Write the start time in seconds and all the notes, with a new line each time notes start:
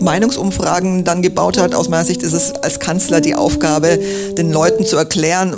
0.00 C#4
0.76 F#3
1.52 B3
2.30 C#4
3.07 D4
3.85 G3
4.62 A3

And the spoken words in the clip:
Meinungsumfragen dann gebaut hat. Aus meiner Sicht ist es als Kanzler die Aufgabe, den Leuten zu erklären,